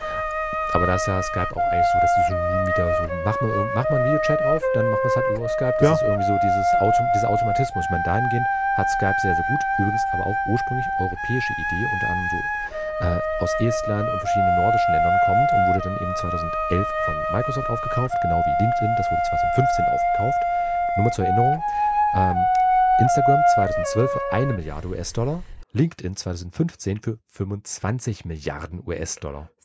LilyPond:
\new Staff \with { instrumentName = "flute" } { \time 4/4 \tempo 4 = 78 dis''2 f''4 dis''4 | cis''4 dis''4 c''4 dis''4 | f''2 g''2~ | g''2~ g''8 gis''4.~ |
gis''8 dis''2 f''4.~ | f''8 dis''2. f''8~ | f''2.~ f''8 fis''8 | gis''4 fis''4 f''8. dis''16 cis''4 | }